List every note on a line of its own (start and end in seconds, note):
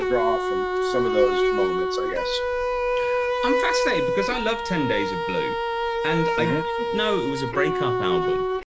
0.00 2.14 F#4
2.16 4.30 B4
4.32 7.53 A#4
7.54 8.62 F#4